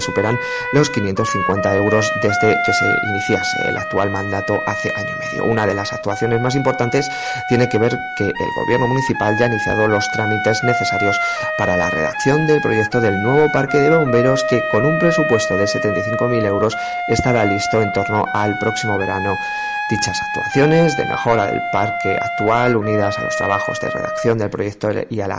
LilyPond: \new Staff \with { instrumentName = "trumpet" } { \time 4/4 \tempo 4 = 79 b'4. cis''8 dis''4 f''4 | fis''4 dis''2. | fis''2. ais''4 | gis''4 fis''4 f''4 dis''4 |
gis''4 fis''4 f''8 dis''4.~ | dis''2 f''2 | fis''4 gis''2 g''4 | f''2 dis''2 | }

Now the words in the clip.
superan los 550 euros desde que se iniciase el actual mandato hace año y medio. Una de las actuaciones más importantes tiene que ver que el gobierno municipal ya ha iniciado los trámites necesarios para la redacción del proyecto del nuevo parque de bomberos que con un presupuesto de 75.000 euros estará listo en torno al próximo verano Dichas actuaciones de mejora del parque actual, unidas a los trabajos de redacción del proyecto y a la